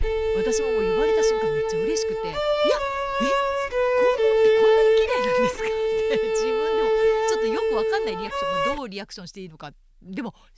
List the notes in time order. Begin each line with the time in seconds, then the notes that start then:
0.02 A4
2.32 D5
2.78 C#5
3.71 B4
4.17 A4
5.07 B4
5.57 A4
8.30 C#5